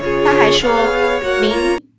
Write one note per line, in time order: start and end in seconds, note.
0.00 0.59 C#3
0.00 0.60 F4
0.00 0.62 G#4
0.00 0.60 C#5
0.61 1.21 B3
0.61 1.21 G#4
0.61 1.78 C#5
0.61 1.20 F5
1.21 1.78 A#3
1.21 1.50 F#4
1.21 1.49 F#5
1.49 1.78 F4
1.49 1.78 A#5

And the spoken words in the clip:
他还说明